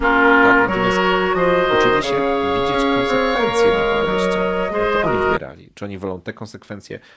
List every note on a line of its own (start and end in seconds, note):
0.00 0.66 A#3
0.00 0.67 C#4
0.00 0.68 F4
0.00 0.67 A#4
0.66 1.33 F#3
0.66 2.03 F#4
0.66 1.35 A#4
0.66 1.34 C#5
1.34 1.68 F3
1.34 2.02 C5
1.34 2.01 D#5
1.68 2.01 D#3
2.01 2.68 C#3
2.01 3.36 G#4
2.01 4.72 C#5
2.01 4.04 F5
2.70 3.03 C#4
3.07 3.37 C4
3.36 3.71 A#3
3.36 4.70 A#4
3.71 4.05 G#3
4.04 4.70 F#3
4.04 5.37 D#5
4.70 5.37 G#3
4.70 5.03 G#4
4.70 5.05 C5
5.04 5.37 F#4
5.04 5.37 A#4